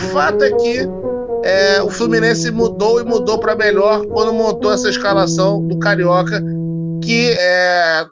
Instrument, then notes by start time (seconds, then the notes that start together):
tuba
0.00 F#3
0.26 G#3
0.51 A#3
0.77 F#3
1.02 B3
1.28 A#3
1.55 G#3
1.80 F#3
2.02 E3
2.59 F#3
3.06 B3
3.33 A#3
3.57 G#3
4.09 A#3
4.60 B3
5.08 E3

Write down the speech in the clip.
fato é que é, o Fluminense mudou e mudou para melhor quando montou essa escalação do Carioca, que é,